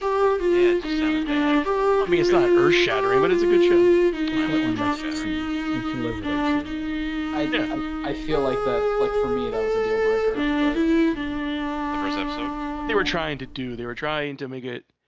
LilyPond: \new Staff \with { instrumentName = "viola" } { \time 4/4 \tempo 4 = 145 g'4 f'4 dis'4 d'4 | g'4 f'2 g'4 | f'2 dis'4. d'8 | dis'2. d'4 |
dis'1 | gis'2. a'4~ | a'4 d'4 e'4 d'4~ | d'1 | }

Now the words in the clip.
"But yeah, it just sounded bad." But I mean, it's Okay. not earth shattering, but it's a good show. Yeah. I only watch Earth Shattering. You can live without seeing it. I, Yeah. I I feel like that like for me that was a deal breaker, but Mm. the first episode, What they were trying to do, they were trying to make it.